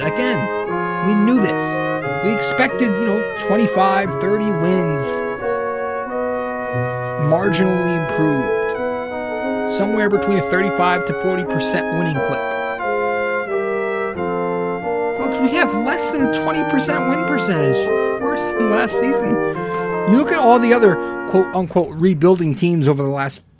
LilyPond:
<<
  \new Staff \with { instrumentName = "trumpet" } { \time 4/4 \tempo 4 = 89 c''4 cis''4 dis''4 f''4 | dis''2 cis''2~ | cis''4 dis''2 gis''4~ | gis''4 fis''2 f''4~ |
f''8 fis''8 gis''4 g''4 f''4 | e''4 f''2. | g''4 f''4 dis''4 d''4 | dis''8 d''8 c''4 ais'2 | }
  \new Staff \with { instrumentName = "horn" } { \time 4/4 gis'2 ais'8 c''8 cis''4~ | cis''4 c''4 gis'2 | cis''4 b'2.~ | b'4.~ b'16 a'16 gis'2~ |
gis'2 cis''4 c''4 | ais'4 a'4 ais'2~ | ais'4. a'8 g'4 f'4 | ais'8 g'8 a'4 f'2 | }
  \new Staff \with { instrumentName = "trombone" } { \time 4/4 dis'4 f'4 fis'4 gis'4 | ais'4 gis'8 fis'8 e'2 | fis'2. e'4~ | e'4. dis'4. cis'4~ |
cis'4 dis'4 e'4 f'4 | g'4 c'4 d'8 dis'8 f'8 d'8 | dis'8 d'8 c'4 ais8 c'8 d'8 c'8 | ais4 f'8 dis'8 cis'2 | }
  \new Staff \with { instrumentName = "tuba" } { \time 4/4 gis4 f4 dis4 cis4 | fis4 gis4 cis4 cis'8 b8 | ais4 b4 b,4 e8 fis8 | gis8 a8 b4 c'4 cis'4~ |
cis'4 c'4 ais4 gis4 | g4 f4 ais8 c'8 d'8 ais8 | dis4 f4 g8 a8 ais8 a8 | g8 dis8 f4 ais2 | }
>>